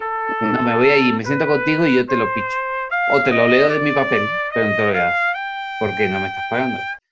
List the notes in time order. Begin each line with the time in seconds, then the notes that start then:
0.00 A4
1.24 B4
2.08 C5
2.90 F5
3.30 D#5
3.69 D5
4.51 D#5
4.93 F5
5.33 G5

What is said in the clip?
No, me voy ahí, me siento contigo y yo te lo picho. O te lo leo de mi papel, pero no te lo voy a dar, porque no me estás pagando.